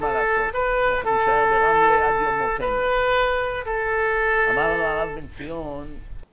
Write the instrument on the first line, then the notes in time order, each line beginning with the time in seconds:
oboe
0.00 A4
0.53 B4
1.04 A4
2.60 B4
3.65 A4